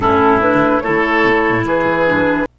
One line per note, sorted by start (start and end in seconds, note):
0.00 0.81 A2
0.00 0.40 C#4
0.00 0.83 E4
0.00 0.40 A4
0.40 0.81 D4
0.40 0.79 B4
0.79 1.64 A3
0.79 2.06 E4
0.79 1.65 A4
0.79 1.62 C#5
1.64 2.46 E3
1.64 2.46 G#4
1.64 2.46 B4
2.06 2.46 D4